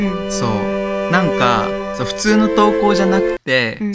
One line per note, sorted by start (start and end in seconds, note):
0.00 2.25 G3
0.00 2.27 G4
0.00 2.25 B4
0.00 2.26 D5
2.25 3.37 A3
2.25 2.83 E4
2.25 3.37 A4
2.25 3.37 C5
2.83 3.37 F4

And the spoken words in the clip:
うんそう。なんかそう普通の投稿じゃなくて、うん。